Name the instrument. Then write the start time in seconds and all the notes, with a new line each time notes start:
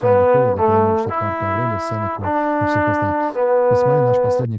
trombone
0.01 B3
0.56 A3
1.09 E4
2.24 D4
3.33 B3